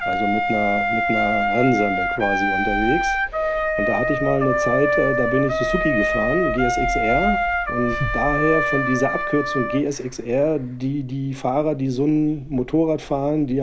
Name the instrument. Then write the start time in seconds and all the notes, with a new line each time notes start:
trumpet
0.00 F5
2.19 G5
3.32 D#5
4.39 D5
5.48 D#5
6.57 F5
7.66 D5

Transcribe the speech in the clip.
Also mit einer, mit einer Rennsemmel quasi unterwegs. Und da hatte ich mal eine Zeit, äh, da bin ich Suzuki gefahren, GSX-R. Und daher von dieser Abkürzung GSX-R, die, die Fahrer, die so ein Motorrad fahren, die